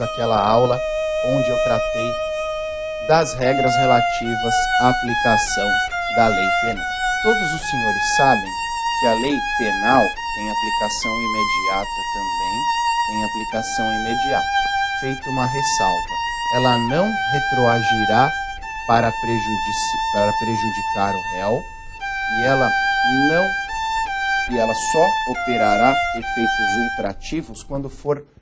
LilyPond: \new Staff \with { instrumentName = "violin" } { \time 4/4 \tempo 4 = 71 dis''1 | f''4 fis''4 gis''8 fis''8 f''4 | fis''4 gis''4 ais''4 gis''4 | ais''4 c'''4 ais''2 |
g''2 a''4 ais''4 | g''2 a''2~ | a''2 g''2 | a''8 g''8 a''4 f''4 g''4 | }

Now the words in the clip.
àquela aula onde eu tratei das regras relativas à aplicação da lei penal. Todos os senhores sabem que a lei penal tem aplicação imediata também, tem aplicação imediata. Feita uma ressalva, ela não retroagirá para, para prejudicar o réu e ela não e ela só operará efeitos ultrativos quando for